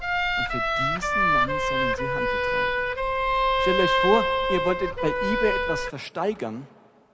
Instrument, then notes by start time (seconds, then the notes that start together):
oboe
0.00 F5
0.49 E5
1.01 D5
1.47 C5
1.98 B4
2.96 C5
4.97 B4